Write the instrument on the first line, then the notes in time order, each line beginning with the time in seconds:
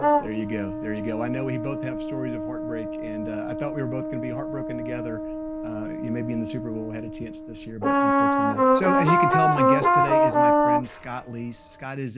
trombone
0.00 D4
0.23 D#4
7.82 C#4
8.55 C4
8.84 C#4
9.06 F4
9.31 F#4
9.56 C4
9.83 F4
10.08 D#4
10.32 D4